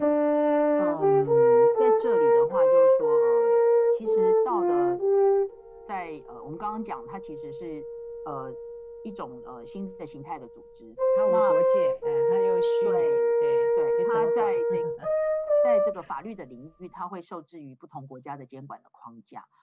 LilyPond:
\new Staff \with { instrumentName = "horn" } { \time 4/4 \tempo 4 = 120 d'2 g'8 ais'4 a'8 | ais'4 c''4 ais'2 | a'4 f'4 g'4 ais'4~ | ais'1~ |
ais'1~ | ais'2 c''2 | ais'1~ | ais'2 dis''4 d''4 | }